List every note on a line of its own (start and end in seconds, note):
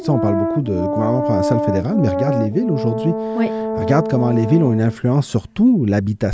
0.00 0.62 E4
0.64 1.87 D4
1.87 2.49 C#4
2.50 5.00 A3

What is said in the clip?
tu sais, on parle beaucoup de gouvernement provincial fédéral, mais regarde les villes aujourd'hui. Oui. Regarde comment les villes ont une influence sur tout,